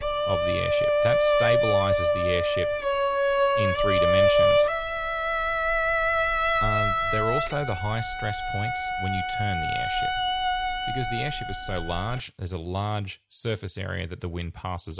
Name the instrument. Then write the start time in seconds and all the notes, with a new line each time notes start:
violin
0.01 D5
2.82 C#5
3.75 D5
4.67 E5
7.50 F#5